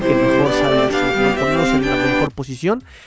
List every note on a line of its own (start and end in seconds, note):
0.00 0.44 C3
0.00 0.47 E4
0.00 2.27 G4
0.00 0.45 C5
0.44 0.65 B3
0.44 0.70 D4
0.44 0.90 D5
0.65 0.87 A3
0.65 0.89 C4
0.89 1.13 B3
0.89 1.11 D4
0.89 1.36 F5
1.13 1.36 G3
1.13 1.38 B3
1.36 1.81 C4
1.36 1.82 C4
1.36 1.57 E5
1.57 1.79 F5
1.82 2.27 B3
1.82 2.27 D4
1.82 2.27 G5